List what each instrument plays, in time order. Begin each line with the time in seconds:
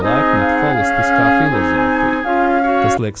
0.00 bassoon C4, clarinet D#4, oboe G#4, flute D#5
0.39 flute F5
0.56 flute F#5
0.73 bassoon C#4, clarinet C#4, flute F5
1.49 bassoon C4, clarinet D#4, flute G#5
2.23 bassoon C#4, clarinet F4, flute F5
2.62 clarinet F#4, oboe C#5